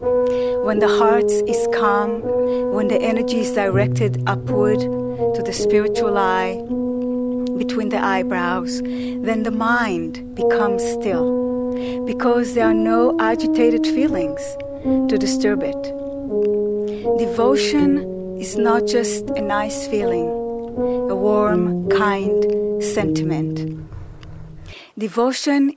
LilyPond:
\new Staff \with { instrumentName = "tuba" } { \time 4/4 \tempo 4 = 81 b4 gis4 ais4 b4~ | b4 b,4 b4 ais8 gis8 | ais4 b2.~ | b2 ais4 b4~ |
b4 e'4 dis'4 cis'4 | c'4 cis'4 gis4 ais8 gis8 | fis4 gis4 cis'4 ais4 | b4 f8 g8 gis4 dis4 | }